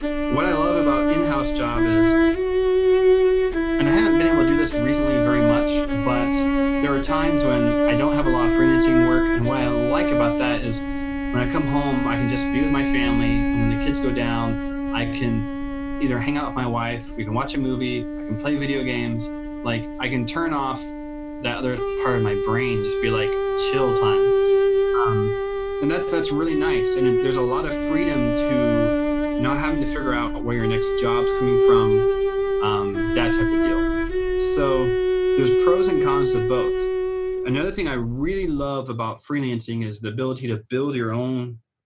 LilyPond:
\new Staff \with { instrumentName = "viola" } { \time 4/4 \tempo 4 = 51 d'4. e'8 fis'4 e'4 | d'4 cis'4 d'4 e'4 | d'4 cis'2.~ | cis'2~ cis'8 d'4.~ |
d'2~ d'8 g'4.~ | g'2~ g'8 fis'4 d'8~ | d'2 g'2 | e'4 fis'2. | }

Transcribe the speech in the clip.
What I love about in house job is and I haven't been able to do this recently very much, but there are times when I don't have a lot of freelancing work. And what I like about that is when I come home, I can just be with my family. And when the kids go down, I can either hang out with my wife, we can watch a movie, I can play video games. Like I can turn off that other part of my brain, just be like chill time. Um, and that's that's really nice. And it, there's a lot of freedom to not having to figure out where your next job's coming from, um, that type of deal. So there's pros and cons to both. Another thing I really love about freelancing is the ability to build your own